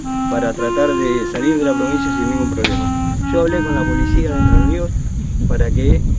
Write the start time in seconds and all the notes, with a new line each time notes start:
0.00 C4
0.56 F4
1.35 D#4
1.58 C#4
2.64 C4
3.18 C#4
3.45 D#4
4.25 C#4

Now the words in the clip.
para tratar de salir de la provincia sin ningún problema. Yo hablé con la policía de Entre Ríos para que